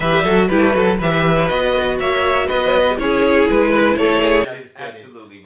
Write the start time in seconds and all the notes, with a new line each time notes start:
0.00 E3 G4 B4 E5
0.23 F#3 F#4 A4
0.48 G3 E4 G4 B4
0.72 F#3 F#4 A4
0.98 E3 G4 B4 E5
1.48 B3 F#4 D#5
1.99 A#3 C#5 E5
2.46 B3 B4 D#5
2.97 C#4 E4 G#4 C#5
3.49 G#3 B4
3.70 B4
3.96 A3 A4 C#5
4.22 G#4